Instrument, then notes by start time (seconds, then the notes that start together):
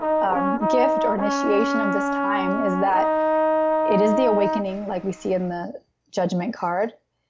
trombone
0.00 D#4
0.33 C#4
0.60 D#4
1.19 C#4
2.92 D#4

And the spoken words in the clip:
um, gift or initiation of this time is that it is the awakening, like we see in the judgment card.